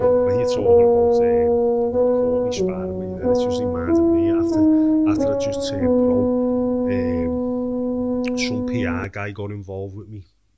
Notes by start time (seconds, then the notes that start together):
0.00 B3
0.64 A#3
1.92 B3
2.57 F#3
3.23 B3
3.87 E4
4.50 D#4
5.17 C#4
5.79 B3